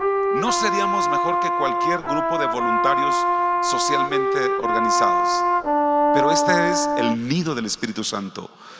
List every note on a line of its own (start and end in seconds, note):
0.00 0.47 G4
0.47 2.00 F4
2.05 2.56 E4
2.57 4.10 F4
4.10 4.61 G4
4.62 5.64 F4
5.64 7.18 D4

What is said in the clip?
no seríamos mejor que cualquier grupo de voluntarios socialmente organizados. Pero este es el nido del Espíritu Santo.